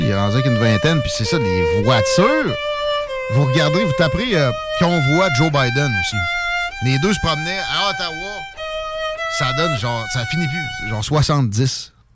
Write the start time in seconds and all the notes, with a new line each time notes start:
0.00 D5
1.23 A#4
1.83 C5
2.47 D5
3.07 C5
4.29 D#5
4.89 F5
5.53 G5
6.11 F5
6.70 G5
8.57 D#5
9.17 E5
9.80 F#5